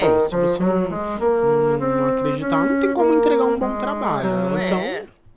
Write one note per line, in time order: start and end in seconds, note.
0.00 0.28 D#3
0.31 0.58 F3
0.58 0.88 F#3
0.90 1.19 G#3
1.19 1.79 A#3
1.79 2.39 C4
2.39 2.97 C#4
2.97 3.57 A#3
3.60 4.20 G#3
4.21 4.81 F#3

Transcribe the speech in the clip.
falou. Se você não, não, não, acreditar, não tem como entregar um bom trabalho, Não, né? é. Então,